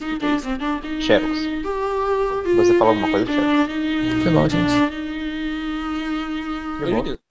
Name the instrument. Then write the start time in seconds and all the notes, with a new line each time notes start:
viola
0.00 D#4
0.20 D4
0.43 C4
0.60 D4
0.83 D#4
1.64 G4
2.45 F4
2.83 D#4
3.27 D4
3.67 D#4
4.50 D4
4.90 D#4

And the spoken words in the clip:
escuta isso? Xerox. Você fala alguma coisa, Xerox? Foi mal, gente. Ô, Juninho,